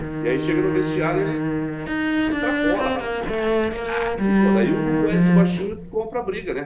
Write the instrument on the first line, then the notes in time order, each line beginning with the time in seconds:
cello
0.00 D#3
1.86 D#4
2.32 D4
2.78 C4
3.00 A#3
3.28 A3
3.71 A#3
4.19 G3
4.64 D#3
5.10 F3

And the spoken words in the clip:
e aí chega no vestiário ele extrapola, fala, ah, isso aqui lá. E, pô, daí o Edson Baixinho compra a briga, né?